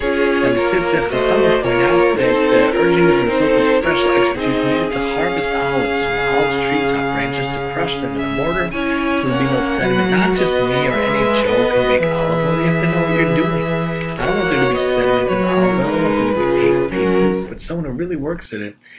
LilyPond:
<<
  \new Staff \with { instrumentName = "violin" } { \time 4/4 \tempo 4 = 110 cis''2 dis''4 cis''4 | c''4 ais'4 c''4 cis''4 | dis''4 f''2.~ | f''2. e''4 |
gis''4 fis''2 dis''4 | e''4 dis''4 e''2~ | e''2 fis''4 dis''4 | cis''4 b'2 ais'4 | }
  \new Staff \with { instrumentName = "violin" } { \time 4/4 gis'4 ais'4 c''4 ais'4 | a'4 ais'4~ ais'16 a'8. ais'4 | gis'1~ | gis'1 |
cis''2 b'8 ais'8 b'4~ | b'1~ | b'2 cis''4. b'8~ | b'8 ais'4. gis'4 fis'4 | }
  \new Staff \with { instrumentName = "viola" } { \time 4/4 f'2 fis'4 f'4 | dis'4 f'4 dis'4 f'4 | dis'4 cis'2.~ | cis'1 |
e'4 cis'4 fis'2 | gis'4 a'8 fis'8 gis'2~ | gis'2 fis'2~ | fis'8. e'16 dis'4 f'4 cis'4 | }
  \new Staff \with { instrumentName = "cello" } { \time 4/4 cis'4 ais4 a4 ais4 | c'4 cis'4 c'4 ais4 | c'4 cis'2 cis4~ | cis1 |
cis'4 ais4 fis4 b4 | gis4 b4 e2~ | e2 ais4 b4 | fis4 gis4 cis4 fis4 | }
>>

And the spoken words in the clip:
And the Sifsei Chachamim point out that the urging is a result of special expertise needed to harvest olives from the olive treetop branches to crush them in a mortar so there'd be no sediment. Not just me or any Joe can make olive oil. You have to know what you're doing. I don't want there to be sediment in the olive oil. I don't want there to be pieces. But someone who really works at it